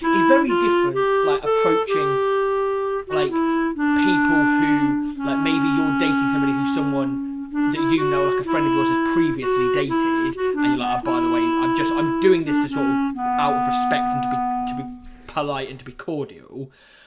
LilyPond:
\new Staff \with { instrumentName = "clarinet" } { \time 4/4 \tempo 4 = 128 e'4 f'4 g'4 a'4 | g'2~ g'8 fis'8 e'4 | d'2. cis'4~ | cis'1 |
d'8 e'8 fis'4 e'2 | fis'4 e'4 fis'8 d'8 b8 e'8~ | e'2~ e'8 d'8 cis'4 | b1 | }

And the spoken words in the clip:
It's very different, like approaching, like people who, like maybe you're dating somebody who's someone that you know, like a friend of yours has previously dated, and you're like, oh, by the way, I'm just, I'm doing this to sort of out of respect and to be to be polite and to be cordial.